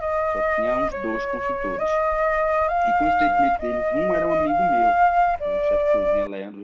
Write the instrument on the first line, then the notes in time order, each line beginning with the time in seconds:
flute
0.00 D#5
0.90 C#5
1.78 D#5
2.68 F5
3.59 D#5
4.47 F5
5.39 D5